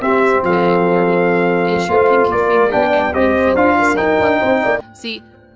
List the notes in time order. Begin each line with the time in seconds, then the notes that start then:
0.00 C4 G4 E5
0.43 F3 A4 F5
1.88 A3 F4 C5
2.30 A#3 A#4 D5
2.70 B3 D4 D5 G5
3.13 C4 G4 C5 D#5
3.55 D4 F4 F5
3.78 A#4
3.96 D#4 G5
4.19 D4
4.39 C4 C5
4.62 A#3 D5